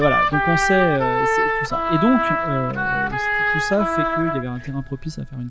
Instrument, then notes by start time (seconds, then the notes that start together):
oboe
0.00 D5
0.31 G4
0.99 A4
1.70 E4
2.75 F#4
3.11 G#4
3.76 E4